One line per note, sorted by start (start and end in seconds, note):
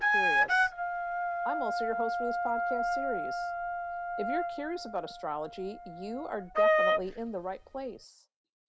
0.00 0.47 G#5
0.48 0.70 F#5
0.70 6.55 F5
6.55 7.02 D#5